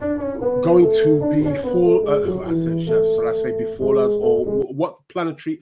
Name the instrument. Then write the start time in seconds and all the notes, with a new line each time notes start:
tuba
0.00 D4
0.18 C#4
0.41 B3
0.81 A3
1.20 D4
1.45 C#4
1.63 B3
1.83 A3
2.02 G#3
2.26 F#3
2.46 E3
2.86 A3
3.80 G#3
4.21 A3
4.46 G#3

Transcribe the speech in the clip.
going to be for uh, I said shall I say before us or what planetary